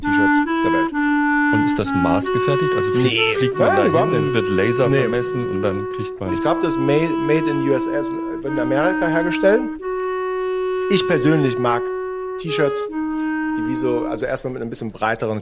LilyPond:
\new Staff \with { instrumentName = "clarinet" } { \time 4/4 \tempo 4 = 135 d'4 e'4 d'2 | cis'4 fis'2 a'8 g'8 | fis'1~ | fis'2 e'2~ |
e'2. dis'4~ | dis'2 fis'2~ | fis'1 | gis'4 dis'2. | }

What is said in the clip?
T-Shirts der Welt. Und ist das maßgefertigt? Also fliegt, Nee. fliegt man Nein, da überhaupt hin, nicht. wird Laser Nee. vermessen und dann kriegt man. Ich glaube, das made, made in USA wird in Amerika hergestellt. Ich persönlich mag T-Shirts, die wie so, also erstmal mit einem bisschen breiteren